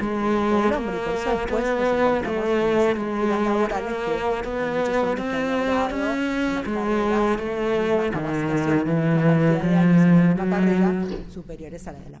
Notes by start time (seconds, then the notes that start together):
0.00 G#3
0.73 A#3
1.48 B3
2.25 A3
2.96 G#3
3.70 A#3
4.43 B3
5.17 C4
5.90 C#4
6.66 G#3
7.38 A3
8.13 D#3
8.86 E3
9.62 F3
10.36 F#3